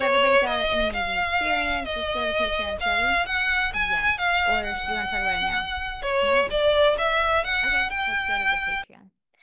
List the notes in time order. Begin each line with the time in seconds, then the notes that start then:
0.00 C#5
0.46 D#5
0.93 F5
1.84 D#5
2.80 F5
3.26 F#5
3.73 G#5
4.18 F5
4.63 F#5
6.02 C#5
6.50 D5
6.98 E5
7.44 F#5
7.90 G5